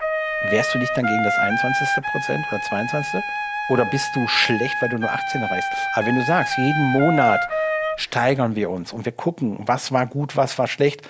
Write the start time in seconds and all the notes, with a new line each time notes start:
0.00 D#5
1.02 F5
1.49 G5
2.02 G#5
5.00 G5
6.00 G#5
6.50 G5
6.99 F5
7.49 D#5